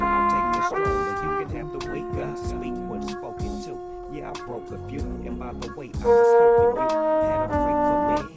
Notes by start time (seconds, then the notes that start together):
0.00 F4
0.73 G4
1.46 F4
6.03 A#3
6.76 D#4
7.49 D4